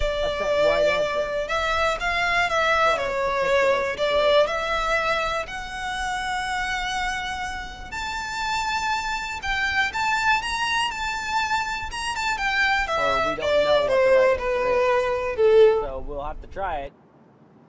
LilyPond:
\new Staff \with { instrumentName = "violin" } { \time 4/4 \tempo 4 = 121 d''2. e''4 | f''4 e''4 cis''2 | d''4 e''2 fis''4~ | fis''1 |
a''2. g''4 | a''4 ais''4 a''2 | ais''8 a''8 g''4 e''4 d''4 | c''4 b'2 a'4 | }